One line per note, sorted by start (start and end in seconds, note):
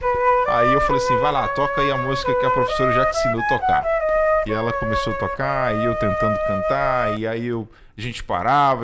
0.01 0.45 B4
0.45 0.88 D5
0.88 1.33 B4
1.35 2.23 C#5
2.23 2.68 B4
2.68 3.13 D#5
3.13 3.36 E5
3.37 3.59 G#5
3.60 3.82 F#5
3.83 4.00 E5
4.00 4.44 D#5
4.48 5.37 C#5
5.39 7.17 D#5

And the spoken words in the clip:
Aí eu falei assim, vai lá, toca aí a música que a professora já te ensinou a tocar. E ela começou a tocar, e eu tentando cantar, e aí eu, a gente parava,